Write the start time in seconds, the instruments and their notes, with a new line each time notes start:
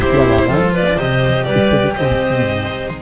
0.00 double bass C4, cello E4, clarinet G4, violin C5
0.48 double bass F3, cello F4, clarinet A4
0.72 clarinet B4, violin D5
0.96 double bass C3, cello G4, clarinet C5, violin D#5
1.44 double bass G3, clarinet B4, violin D5
1.95 double bass C4, clarinet C5, violin D#5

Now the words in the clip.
su alabanza esté de continuo